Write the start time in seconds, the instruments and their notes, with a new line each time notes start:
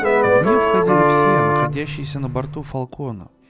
0.00 tuba G#3, trombone B3, horn B4, trumpet E5
0.22 trumpet D5
0.44 tuba A3, trombone E4, horn A4, trumpet C#5
0.86 tuba D3, trombone F4, trumpet D5